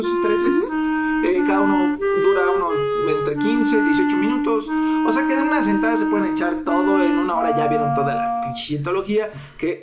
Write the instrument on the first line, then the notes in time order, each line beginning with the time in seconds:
clarinet
0.00 F4
0.65 D#4
1.32 D4
1.98 G4
2.65 G#4
3.32 D4
4.64 D#4
6.63 D4
7.31 A#3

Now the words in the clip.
así, 13. Eh, cada uno dura unos entre 15, 18 minutos. O sea que de una sentada se pueden echar todo. En una hora ya vieron toda la pinche antología que